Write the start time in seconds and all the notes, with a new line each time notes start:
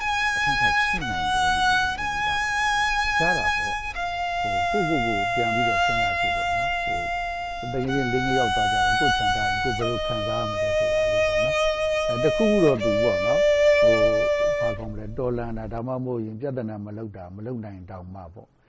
0.00 G#5
1.01 F#5
1.97 G#5
3.95 F5
7.87 F#5
9.80 D#5
12.80 D5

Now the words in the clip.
အထိအခိုက် ရှိနိုင်တယ်လို့ မြင်လို့ရပါသလား။ရတာပေါ့။ကိုယ့်ကိုယ်ကို ပြန်ပြီးတော့ စဉ်းစားကြည့်။သူငယ်ချင်း လေးငါးယောက် သွားကြတယ်။ကိုယ့်ချန်ထားရင် ကိုယ် ဘယ်လို ခံစားရမလဲဆိုတာ။တခုခုတော့တော်လှန်တာ၊ဒါမှမဟုတ်ပြဿနာမလုပ်တာမလုပ်နိုင်ရင်တောင်မှ